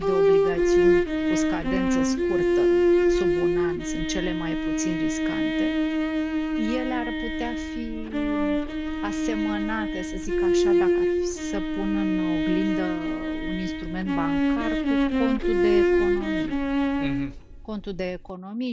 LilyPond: \new Staff \with { instrumentName = "viola" } { \time 4/4 \tempo 4 = 111 g'4 f'4 dis'4 c'4 | f'2. dis'4~ | dis'1~ | dis'2. d'4 |
dis'2. f'4~ | f'4 dis'2.~ | dis'2 cis'4 dis'8 cis'8 | c'8 f'4. dis'8 cis'4. | }